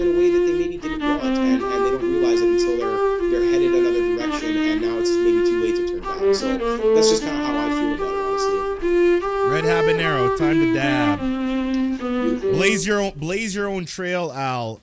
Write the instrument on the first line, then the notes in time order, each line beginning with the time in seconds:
viola
0.00 F4
0.82 D#4
1.00 D4
1.19 C4
1.59 G4
2.00 F4
2.80 G4
3.19 F4
4.19 D#4
4.29 D4
4.40 D#4
4.79 F4
6.03 G4
6.18 G3
6.39 C4
6.59 A#3
6.79 A3
7.21 D4
7.98 G4
8.81 F4
9.21 G4
9.60 A4
10.02 G4
10.39 E4
10.81 D4
11.17 C4
12.00 B3
12.41 G3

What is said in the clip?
in a way that they maybe didn't want, and and they don't realize it until they're they're headed another direction, and now it's maybe too late to turn back. So that's just kind of how I feel about it, honestly. red habanero time to dab Beautiful. Blaze your own blaze your own trail, Al.